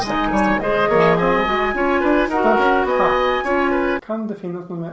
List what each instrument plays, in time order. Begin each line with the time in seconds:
0.00 bassoon G#3, oboe D#5, flute G#5
0.06 clarinet D#4
0.31 bassoon G3, oboe C#5
0.60 bassoon G#3, clarinet G#4, oboe C5, flute D#5
0.88 bassoon A#3, oboe C#5
1.16 bassoon C4, oboe D#5, flute G#5
1.44 bassoon G#3, clarinet F#4
1.73 bassoon C#4, clarinet F4, oboe C#5
2.00 bassoon D4, oboe B4
2.27 bassoon D#4, oboe A#4, flute F#5
2.33 clarinet F#4
2.58 bassoon C#4
2.84 bassoon B3, oboe D#5, flute G#5
3.44 bassoon C#4, clarinet F4, oboe C#5
3.71 oboe B4